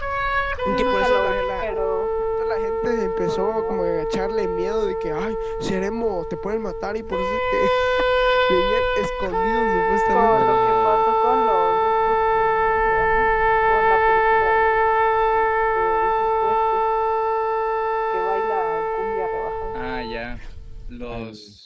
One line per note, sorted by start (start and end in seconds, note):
0.00 0.55 C#5
0.57 1.66 B4
1.66 7.11 A4
7.11 9.29 B4
9.31 20.22 A4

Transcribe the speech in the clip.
Yo que por eso la, vi, la- pero por eso la gente empezó como a echarle miedo de que, ay, seremos, te pueden matar y por eso es que vivían escondidos supuestamente. con lo que Eh. pasó con los estos que cómo se llama con la película de del tipo este que baila cumbia rebajada Ah, ya. Los...